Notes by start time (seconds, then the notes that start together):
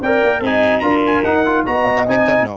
0.00 C4 A#4 D5 G5
0.23 A#3
0.40 C4 D#4 D#5 G#5
0.79 D4 F4 A#4 A#5
1.05 G#5
1.23 D#4 F#5
1.45 F4
1.65 B3 F#4 D#5 A#5
2.07 C4 D#4 G#5